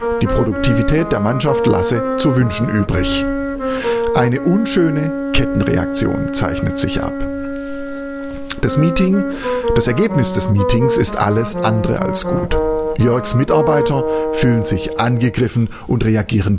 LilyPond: \new Staff \with { instrumentName = "bassoon" } { \time 4/4 \tempo 4 = 125 ais8 c'8 cis'4 gis4 ais4 | c'4 gis4 cis'4. c'8 | ais4 cis'2.~ | cis'1~ |
cis'2 c'4 cis'8 b8 | ais8 gis8 fis4 b8 ais8 gis4 | f4 fis8 f8 dis4 gis4 | ais4 dis2. | }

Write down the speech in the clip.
Die Produktivität der Mannschaft lasse zu wünschen übrig. Eine unschöne Kettenreaktion zeichnet sich ab. Das Meeting, das Ergebnis des Meetings ist alles andere als gut. Jörgs Mitarbeiter fühlen sich angegriffen und reagieren